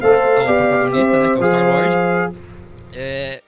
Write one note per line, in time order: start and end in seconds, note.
0.00 0.47 A3
0.00 0.46 A4
0.00 0.45 C5
0.00 0.92 F5
0.45 0.93 B3
0.45 1.38 G4
0.45 0.91 D5
0.92 1.38 C4
0.92 2.32 C5
0.92 1.38 E5
1.38 2.31 F3
1.38 2.32 G#4
1.38 2.33 F5